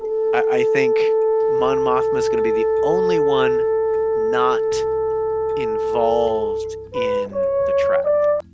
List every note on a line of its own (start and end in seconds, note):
0.00 6.92 A4
6.92 7.28 B4
7.32 8.04 C#5
8.04 8.40 D5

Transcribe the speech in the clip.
I, I think Mon Mothma is going to be the only one not involved in the trap.